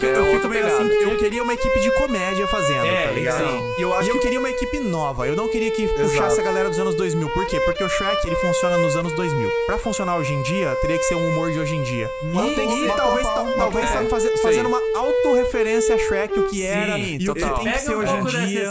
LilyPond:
\new Staff \with { instrumentName = "violin" } { \time 4/4 \tempo 4 = 116 g'4 gis'4. ais'8 c''4 | cis''2 b'2~ | b'2 a'2~ | a'2 ais'8 c''8 d''4 |
c''4. ais'4. c''4~ | c''1 | d''2 c''8 ais'8 a'4~ | a'4 b'4 a'4. g'8 | }